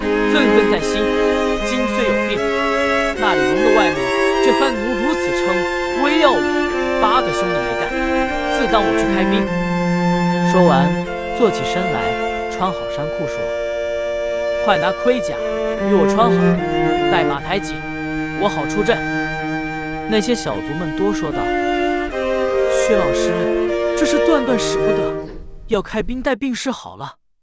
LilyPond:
<<
  \new Staff \with { instrumentName = "violin" } { \time 4/4 \tempo 4 = 76 gis'4 dis''2 e''4 | fis''8 gis''8 ais''4 a''2~ | a''4 g''2. | a''2 f''2 |
d''1~ | d''8. dis''16 f''4 g''2~ | g''2. f''4 | dis''2 d''4 dis''4 | }
  \new Staff \with { instrumentName = "violin" } { \time 4/4 dis'4 gis'4 c''4 cis''4 | c''4 cis''8 c''2~ c''8 | d''2 c''2~ | c''1 |
ais'1~ | ais'1~ | ais'1 | c''2 ais'2 | }
  \new Staff \with { instrumentName = "viola" } { \time 4/4 c'4 dis'4 gis'2 | fis'4 g'4 f'2~ | f'2 e'8 d'8 e'4 | f'1~ |
f'1 | g'4 f'4 dis'2~ | dis'2. f'4 | g'4 f'2 g'4 | }
  \new Staff \with { instrumentName = "cello" } { \time 4/4 gis4 c'4 gis4 cis'4 | dis'4 e'4 f'4. e'8 | d'8 c'8 ais4 c'8 ais8 a8 g8 | f2 a2 |
ais2.~ ais8 a8 | g8 f8 dis8 d8 dis2~ | dis2 dis'4 d'4 | c'8 ais8 a4 ais4 dis4 | }
>>